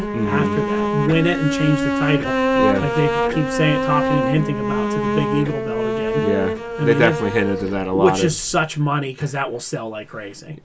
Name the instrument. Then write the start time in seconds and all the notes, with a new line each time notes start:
cello
0.00 G#3
1.12 C#4
2.23 C4
2.76 A#3
3.32 C4
4.36 G#3
5.47 A3
6.56 A#3